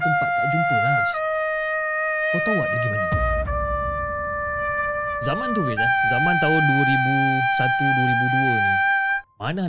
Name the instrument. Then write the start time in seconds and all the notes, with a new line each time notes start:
trumpet
0.00 F5
1.13 D#5
3.46 D5
5.76 G5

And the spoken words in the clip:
tempat tak jumpa Nas. Kau tahu tak dia pergi mana? Zaman tu Fiz eh Zaman tahun 2001-2002 ni Mana